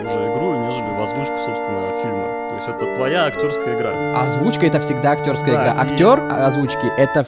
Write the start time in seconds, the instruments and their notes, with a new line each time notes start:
0.00 trombone D4, horn A#4, trumpet F5
0.07 tuba A#3
2.76 tuba G3, trumpet E5
3.31 tuba A3, trombone C#4, horn A4
3.60 trumpet F5
3.87 tuba D3, trombone D4
4.43 trumpet F#5
6.08 tuba D4
6.36 trumpet G5
6.65 tuba C#4, trombone E4, trumpet A5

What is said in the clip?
уже игру, нежели в озвучку, собственно, фильма. То есть это твоя актерская игра. Озвучка это всегда актерская Да, игра. и- Актер озвучки это